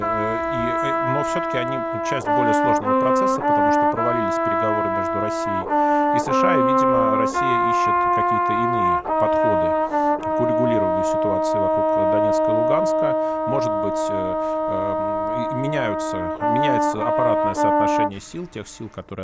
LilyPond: \new Staff \with { instrumentName = "trombone" } { \time 4/4 \tempo 4 = 106 e'1 | d'4 c'4 d'4 e'4~ | e'2 d'4 c'4~ | c'4 f'2. |
dis'4. d'8 dis'2~ | dis'1~ | dis'1~ | dis'4 d'4 dis'4 d'4 | }